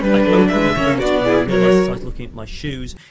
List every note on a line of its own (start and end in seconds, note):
0.00 0.25 G3
0.00 0.77 D4
0.00 0.24 B4
0.00 0.47 B4
0.25 0.51 F#3
0.25 0.49 A4
0.47 0.76 G#3
0.47 0.74 B4
0.47 0.96 E5
0.74 1.01 A#3
0.74 1.01 C#4
0.74 0.98 C#5
0.98 1.46 B3
0.98 1.24 D4
0.98 1.22 F#4
0.98 1.47 D5
1.24 1.48 E4
1.24 1.48 G#4
1.46 1.94 F#3
1.46 1.96 F#4
1.46 1.97 A#4
1.46 1.97 C#5